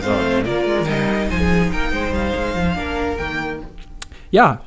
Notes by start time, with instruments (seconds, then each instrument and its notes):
0.00 cello A3, viola C4, violin C5 F5
0.43 cello A#3, viola F4, violin A#4 D5
0.65 cello G#3
0.87 cello G3, viola D#4, violin D#5
1.29 cello F3, violin C5 G#5
1.39 violin G#4
1.71 cello A#3, violin A#4 G5
1.91 cello G#3, violin C5
2.11 cello G3, violin F5
2.35 cello G#3
2.55 cello F3
2.74 cello A#3, viola D4, violin A#4
3.16 cello D#3, viola A#3, violin G5